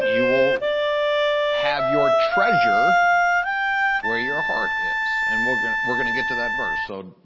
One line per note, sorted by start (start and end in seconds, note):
0.00 0.57 C5
0.60 1.75 D5
1.76 2.30 E5
2.30 3.43 F5
3.43 4.01 G5
4.02 6.88 A5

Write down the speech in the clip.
you will have your treasure where your heart is. And we're going we're to get to that verse. So